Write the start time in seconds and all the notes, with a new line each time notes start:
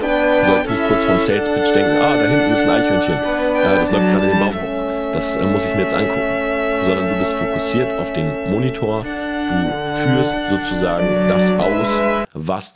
0.00 B3 D4 B4 G5
0.62 C#4 E4 A4 E5
1.29 D4 F#5
3.23 B3 B4
3.54 G5
3.86 F#3 A4 A5
4.19 G3
4.51 A3 C#4 E5
9.02 D4 F#5
9.71 D3
10.32 D4
10.97 F#3 D5
11.59 G#3 B4 E5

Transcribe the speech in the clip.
Du sollst nicht kurz vorm Sales Pitch denken, ah, da hinten ist ein Eichhörnchen, äh, das läuft gerade den Baum hoch. Das äh, muss ich mir jetzt angucken. Sondern du bist fokussiert auf den Monitor, du führst sozusagen das aus, was